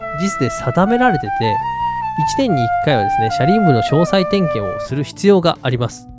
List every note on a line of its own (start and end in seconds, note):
0.00 0.80 E5
0.83 1.24 F#5
1.24 1.42 G5
1.42 1.61 A5
1.61 2.01 A#5
2.01 2.42 A5
2.46 2.87 F5
2.88 3.29 G5
3.29 3.88 F5
3.88 4.06 D#5
4.06 4.88 D5